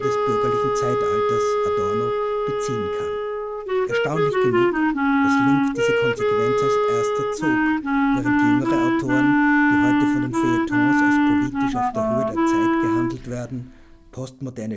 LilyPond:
\new Staff \with { instrumentName = "clarinet" } { \time 4/4 \tempo 4 = 146 gis'1~ | gis'1~ | gis'4 fis'8 ais'8 gis'8 fis'8 f'8 dis'8 | cis'2 ais'4 gis'4~ |
gis'2 dis'4 cis'4 | d'4 e'4 d'2~ | d'4 e'4 d'2 | cis'8 b8 a4 e'2 | }